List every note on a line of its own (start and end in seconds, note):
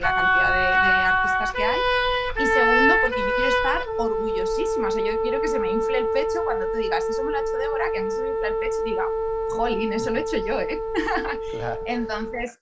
0.01 1.54 F#4
1.54 2.32 B4
2.36 3.10 A4
3.10 3.86 B4
3.86 12.43 A4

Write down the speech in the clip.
la cantidad de, artistas que hay. Y segundo, porque yo quiero estar orgullosísima. O sea, yo quiero que se me infle el pecho cuando tú digas, eso me lo ha hecho Débora, que a mí se me infla el pecho y diga, jolín, eso lo he hecho yo, ¿eh? Entonces,